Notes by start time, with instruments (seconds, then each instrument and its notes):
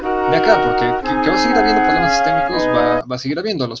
0.00 bassoon D#4, clarinet F#4, oboe A#4, flute F#5
1.01 bassoon C4, clarinet D#4, oboe G#4, flute G#5
1.50 flute F#5
1.98 clarinet C#4, bassoon C#4, flute F5
2.50 bassoon B3, clarinet D#4, flute D#5